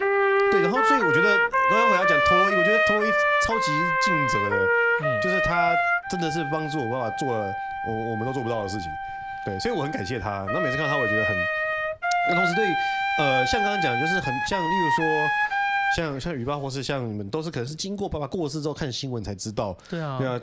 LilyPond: \new Staff \with { instrumentName = "trumpet" } { \time 4/4 \tempo 4 = 120 g'4. a'8 ais'4 c''4 | d''4 dis''4 d''4 c''4~ | c''4 ais'4 dis''4 f''4 | g''1~ |
g''1~ | g''4 dis''2. | f''4 g''2.~ | g''8 gis''8 ais''4 gis''4 g''4 | }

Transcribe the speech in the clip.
对，然后所以我觉得刚刚我要讲陀螺仪，我觉得陀螺仪超级尽责的，嗯，就是他真的是帮助我爸爸做了我我们都做不到的事情。对，所以我很感谢他。那每次看到他，我也觉得很。那同时对，呃，像刚刚讲，就是很像，例如说。像像雨爸或是像你们都是可能是经过爸爸过世之后看新闻才知道，对啊，对啊。